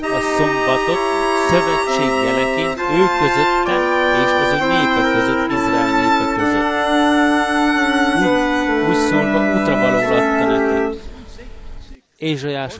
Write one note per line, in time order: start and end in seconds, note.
0.00 0.91 D#4
0.00 2.75 G4
0.00 0.93 D#5
0.00 2.75 A#5
0.93 1.84 E4
0.93 1.84 C#5
1.86 2.77 C4
1.86 2.77 E5
2.76 4.57 F4
2.76 3.67 F4
2.76 3.64 C5
2.76 3.66 A5
3.64 4.57 B3
3.64 4.55 D5
3.64 5.47 G5
4.57 5.48 C4
4.57 6.39 E4
4.57 5.03 C5
5.03 5.48 A#4
5.48 6.38 C#4
5.48 8.20 A4
5.48 6.38 A5
6.38 7.74 D4
6.38 10.02 D4
6.38 9.11 F#5
7.74 8.20 C#4
8.20 8.66 B3
8.20 10.01 B4
8.66 9.10 A3
9.10 10.01 G3
9.10 10.93 E5
10.01 10.94 A3
10.01 10.95 C#4
10.01 10.46 A4
10.46 10.92 G4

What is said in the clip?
a szombatot szövetség jeleként ő közötte és az ő népe között, Izrael népe között. Úgy, úgy szólva útra való adta nekik. Ézsajás